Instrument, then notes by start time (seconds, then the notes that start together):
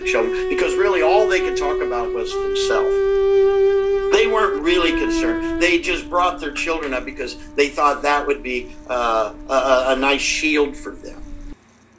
viola
0.01 F#4
2.30 G4
4.64 E4
5.77 D4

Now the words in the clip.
children because really all they could talk about was themselves. They weren't really concerned. They just brought their children up because they thought that would be uh, a, a nice shield for them.